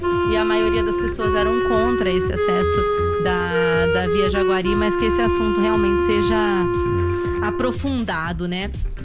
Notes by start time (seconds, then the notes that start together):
0.01 F4
1.17 F#4
2.32 G#4
3.50 A#4
4.03 G#4
4.31 F#4
4.62 F4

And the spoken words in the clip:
e a maioria das pessoas eram contra esse acesso da, da Via Jaguari, mas que esse assunto realmente seja aprofundado, né?